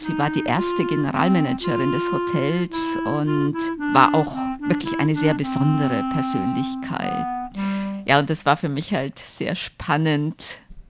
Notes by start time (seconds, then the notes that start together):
0.00 D#4
0.54 F4
1.09 C4
1.60 F4
2.69 E4
3.24 F4
3.50 E4
3.76 D4
4.30 C4
4.59 D4
4.81 E4
5.12 D4
5.40 C4
6.97 B3
7.51 G3